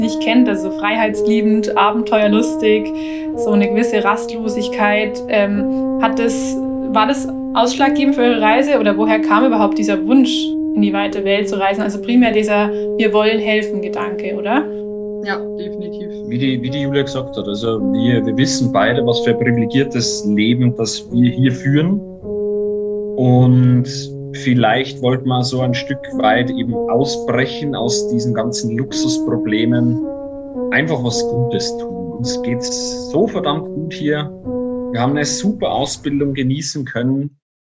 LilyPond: \new Staff \with { instrumentName = "tuba" } { \time 4/4 \tempo 4 = 54 dis'4 gis4 dis'4 ais4 | b4 c'2 d'4 | dis'2 g4 gis4~ | gis2. cis'4 |
c'4 ais4 gis4 fis4 | gis4 cis2 cis'8 c'8 | ais4 gis4 dis'4 cis'8 b8 | ais4 b4 fis4 b4 | }